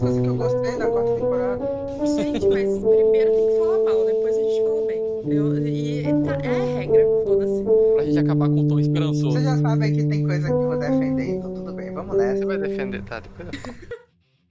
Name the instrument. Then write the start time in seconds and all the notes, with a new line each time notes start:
tuba
0.00 B2
0.39 B3
0.82 A#3
1.20 B3
1.59 C#4
1.98 D4
2.41 G3
2.83 A3
5.24 D3
6.04 D4
6.26 C#4
6.44 B3
6.88 A3
7.25 G3
7.66 A3
8.04 D3
10.46 B3
10.86 C4
11.25 F#3
12.11 G3